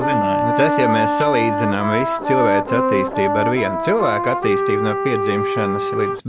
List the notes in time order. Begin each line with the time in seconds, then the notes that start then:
0.00 D4
1.77 E4
2.21 D4
2.67 C4
3.12 D4
3.55 E4
3.98 F4
4.42 G4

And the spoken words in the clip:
zināja. Nu, tas, ja mēs salīdzinām visu cilvēku attīstību ar vienu cilvēku attīstību no piedzimšanas līdz